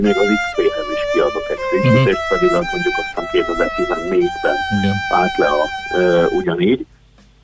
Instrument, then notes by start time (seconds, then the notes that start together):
violin
0.05 F5
0.54 D5
1.57 C5
2.11 E5
2.61 G5
3.16 E5
4.20 G5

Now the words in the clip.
még az XP-hez is kiadok egy frissítést, uh-huh. pedig az mondjuk aztán 2014-ben Igen. állt le a, uh, ugyanígy